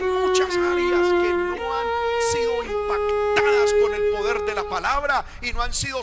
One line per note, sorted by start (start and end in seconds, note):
0.00 0.49 F#4
0.49 1.56 F4
1.57 2.64 A#4
2.66 4.81 G#4